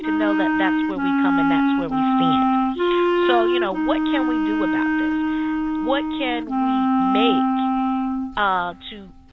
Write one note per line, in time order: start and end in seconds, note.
0.00 0.92 D#4
0.93 1.85 C#4
1.86 2.75 C4
2.75 3.68 F4
3.71 6.47 D#4
6.47 8.31 C4